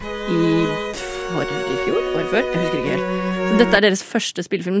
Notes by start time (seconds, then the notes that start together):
0.00 G#3 G#4 B4 D#5
0.94 A#3 F#4 C#5 F#5
1.88 B3 D#5
2.38 B4
2.85 F#3 C#5
3.35 A#4
3.55 E4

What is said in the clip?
i forrige fjor? Året før? Jeg husker ikke helt. Så dette er deres første spillefilm.